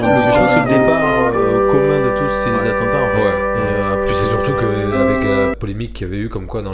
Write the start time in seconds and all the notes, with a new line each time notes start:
0.00 B3 D4 D5 G5
0.35 F5
0.65 C4 D#4 G4 D#5
0.99 F4 A4
1.32 G3 G4 B4 D5
4.90 C4 C5 E5
5.24 B4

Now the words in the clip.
on le- dit Mais je pense que le départ euh, commun de tous, c'est les attentats en fait. Et, après, Puis c'est surtout qu'avec la polémique qu'il y avait eu comme quoi dans